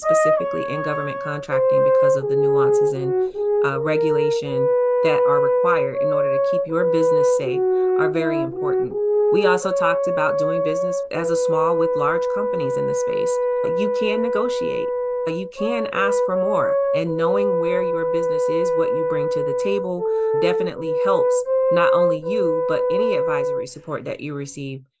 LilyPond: \new Staff \with { instrumentName = "horn" } { \time 4/4 \tempo 4 = 81 dis''8 cis''4. c''4 gis'4 | fis'8 gis'8 ais'4 b'2 | cis''4 b'4 fis'4 e'8 fis'8 | gis'4 cis''2 b'4~ |
b'1~ | b'4 cis''8 b'8 cis''4 b'4~ | b'2. a'4 | b'4 c''4 b'2 | }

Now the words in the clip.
specifically in government contracting because of the nuances in uh, regulation, that are required in order to keep your business safe are very important. We also talked about doing business as a small with large companies in the space. You can negotiate. You can ask for more, and knowing where your business is, what you bring to the table, definitely helps not only you, but any advisory support that you receive,